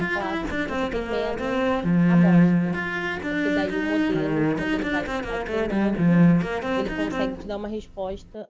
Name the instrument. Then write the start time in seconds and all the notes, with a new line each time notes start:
cello
0.00 F4
0.21 E4
0.50 D4
0.68 C4
0.92 A#3
1.38 C4
1.83 F3
2.73 F4
3.22 D4
3.69 D#4
4.14 D#3
4.58 D#4
4.82 D4
5.06 C4
5.23 A#3
5.47 A3
5.71 G3
5.98 F3
6.41 A#3
6.62 C4
6.88 D#4
7.11 C4